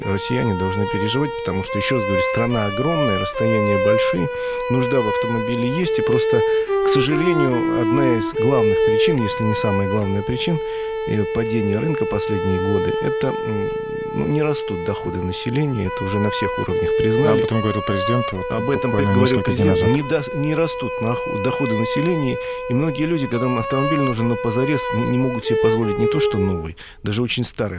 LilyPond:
\new Staff \with { instrumentName = "violin" } { \time 4/4 \tempo 4 = 72 ais'2 c''4 d''4 | c''4 b'2 a'4 | g'8 f'8 e'4 a'4 b'4 | a'1~ |
a'2. b'4 | a'4 cis''4 b'4. a'8 | b'1 | cis''4 b'4. a'8 gis'4 | }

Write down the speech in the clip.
россияне, должны переживать, потому что, еще раз говорю, страна огромная, расстояния большие, нужда в автомобиле есть, и просто, к сожалению, одна из главных причин, если не самая главная причина, падения рынка последние годы, это ну, не растут доходы населения, это уже на всех уровнях признали. Об этом говорил президент. Вот Об этом говорил президент. Не, до, не растут доходы населения, и многие люди, которым автомобиль нужен на позарез, не, не могут себе позволить не то, что новый, даже очень старый